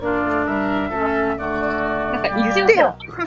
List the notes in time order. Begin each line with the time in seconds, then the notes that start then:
0.00 A#3 D4 F4 D5
0.24 A3
0.45 G3 A#4 E5
0.89 A3 C#4 A4
1.37 D3 A3 F#4 D5
2.27 G3 A#3 G4